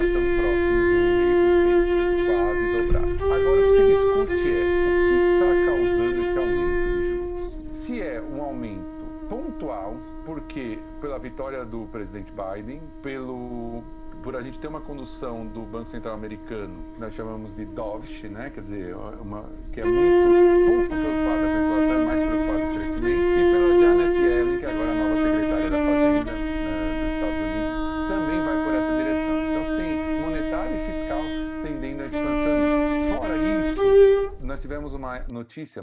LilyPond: \new Staff \with { instrumentName = "viola" } { \time 4/4 \tempo 4 = 56 f'2. g'4 | f'2. dis'4~ | dis'1~ | dis'1~ |
dis'2~ dis'8 f'4 dis'8~ | dis'4. f'4. dis'4 | d'8 dis'2.~ dis'8~ | dis'2 d'4 dis'8 g'8 | }